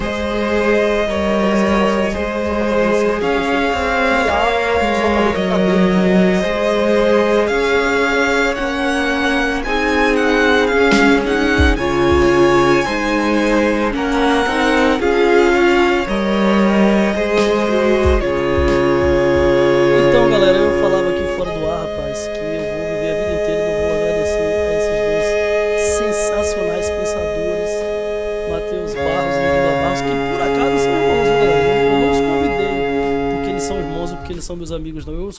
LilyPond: <<
  \new Staff \with { instrumentName = "violin" } { \time 4/4 \tempo 4 = 56 dis''2. f''4~ | f''4 dis''2 f''4 | fis''4 gis''8 fis''8 f''8 fis''8 gis''4~ | gis''4 fis''4 f''4 dis''4~ |
dis''4 cis''2. | dis''1~ | dis''2. f''4~ | f''1 | }
  \new Staff \with { instrumentName = "violin" } { \time 4/4 c''4 cis''4 c''4 cis''4~ | cis''2 c''4 cis''4~ | cis''4 gis'2 cis''4 | c''4 ais'4 gis'8 cis''4. |
c''4 gis'2. | c''1~ | c''2. cis''4 | gis'1 | }
  \new Staff \with { instrumentName = "viola" } { \time 4/4 gis'4 ais'4 gis'2 | ais'2 gis'2 | cis'4 dis'4 cis'8 dis'8 f'4 | dis'4 cis'8 dis'8 f'4 ais'4 |
gis'8 fis'8 f'2. | gis'1~ | gis'1 | cis'1 | }
  \new Staff \with { instrumentName = "cello" } { \time 4/4 gis4 g4 gis4 cis'8 c'8 | ais8 gis8 fis4 gis4 cis'4 | ais4 c'4 cis'4 cis4 | gis4 ais8 c'8 cis'4 g4 |
gis4 cis2. | gis1~ | gis2. cis4~ | cis1 | }
>>